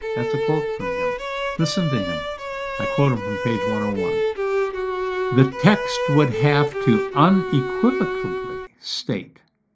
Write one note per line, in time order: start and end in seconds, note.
0.01 0.79 A4
0.79 1.18 B4
1.18 1.58 C#5
1.59 2.38 D5
2.38 3.15 C#5
3.15 3.94 B4
3.95 4.35 A4
4.35 4.73 G4
4.73 5.51 F#4
5.51 6.30 B4
6.31 6.71 A4
6.72 7.11 G4
7.11 8.67 F#4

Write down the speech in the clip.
That's a quote from him. Listen to him. I quote him from page 101 the text would have to unequivocally state